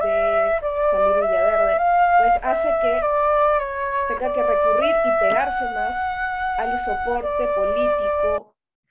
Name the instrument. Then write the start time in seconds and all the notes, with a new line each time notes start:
flute
0.00 E5
0.61 D5
1.21 E5
1.78 F5
2.44 E5
3.01 D5
3.59 C#5
4.23 D5
4.81 E5
5.39 F#5
7.21 D5